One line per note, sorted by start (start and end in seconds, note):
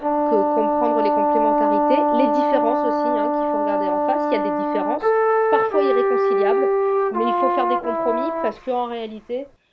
0.00 5.00 D4
5.02 5.70 A4
5.70 7.13 G4
7.14 7.82 F4
7.82 8.54 E4